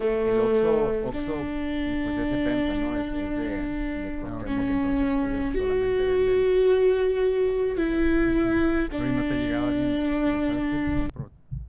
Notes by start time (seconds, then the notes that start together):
0.00 A3
1.13 D4
4.44 C#4
5.55 F#4
7.77 E4
8.91 D4